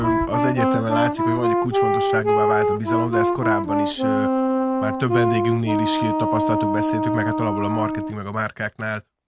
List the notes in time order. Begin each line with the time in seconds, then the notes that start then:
0.01 E4
0.30 D4
0.55 C4
0.87 D4
1.15 E4
1.39 F4
1.69 G4
2.22 G#4
2.82 E4
3.08 F4
3.37 E4
3.65 D4
3.95 C4
5.05 F4
5.61 D#4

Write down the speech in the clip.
az egyértelműen látszik, hogy vagy kulcsfontosságúvá vált a bizalom, de ez korábban is már több vendégünknél is tapasztaltuk, beszéltük, meg hát alapból a marketing, meg a márkáknál.